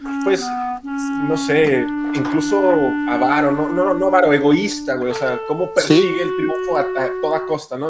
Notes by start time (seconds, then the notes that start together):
0.00 C#4
0.36 B3
0.82 C#4
1.69 D4
5.04 A4
5.87 F#4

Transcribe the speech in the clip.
pues, no sé, incluso avaro, no, no, no avaro, egoísta, güey, o sea, cómo persigue el triunfo a, a toda costa, ¿no?